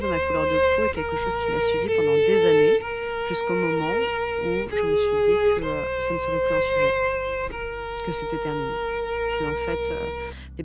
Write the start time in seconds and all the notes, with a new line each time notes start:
0.00 C5
0.95 A#4
1.87 A4
2.80 A#4
4.70 G#4
5.62 C5
7.50 A#4